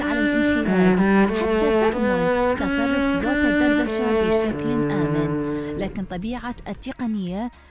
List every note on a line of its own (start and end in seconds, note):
0.00 0.65 D4
0.67 0.97 F#3
0.97 1.28 G3
1.28 1.92 A3
1.92 2.57 B3
2.57 3.22 C#4
3.23 3.85 D4
3.85 4.50 A3
4.51 5.80 D3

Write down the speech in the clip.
على الانحياز حتى تضمن تصرف بوت الدردشة بشكل آمن لكن طبيعة التقنية